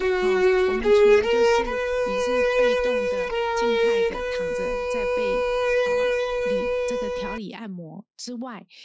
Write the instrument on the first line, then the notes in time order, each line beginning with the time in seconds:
violin
0.00 F#4
0.83 G#4
1.23 A#4
1.65 B4
3.29 A#4
4.13 B4